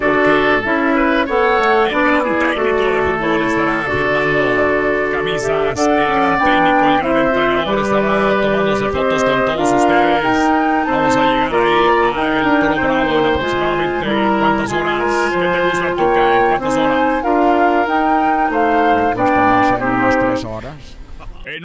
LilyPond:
<<
  \new Staff \with { instrumentName = "flute" } { \time 4/4 \tempo 4 = 94 d''4 e''4 fis''4 d''4~ | d''4 cis''4 d''2~ | d''8 e''8 fis''4 g''4 e''4 | d''2 dis''4 f''4 |
g''4 a''4 ais''4 g''4~ | g''4 gis''4 ais''4 gis''4~ | gis''4 g''4 gis''4 f''4 | g''4 f''4 g''4 c''4 | }
  \new Staff \with { instrumentName = "oboe" } { \time 4/4 a'4. b'8 cis''4 d''8 gis'8 | a'1~ | a'4 d''2 c''4 | b'2 c''4 ais'4~ |
ais'4 c''4 d''4 ais'4 | c''2 ais'4 gis'8 ais'8 | c''4 cis''4 c''4 ais'4~ | ais'4 c''4 d''4 g'4 | }
  \new Staff \with { instrumentName = "clarinet" } { \time 4/4 fis'4 e'4 a'4 d'8 e'8 | fis'4 e'4 fis'2~ | fis'8 g'8 a'4 d'4 e'8 f'8 | g'2. f'4 |
dis'2 f'4 dis'4~ | dis'4 f'4 e'4 f'4~ | f'2 dis'4 f'4 | dis'2 d'4 dis'4 | }
  \new Staff \with { instrumentName = "bassoon" } { \time 4/4 d'4 cis'4 b8 a8 b4 | a2 d2~ | d4 d'8 cis'8 b4 c'4 | g2 c'4 d'4 |
dis'4 c'4 ais4 dis'8 d'8 | c'8 ais8 gis4 g4 gis4 | f4 ais4 c'4 d'4 | dis'4 a4 b4 c'4 | }
>>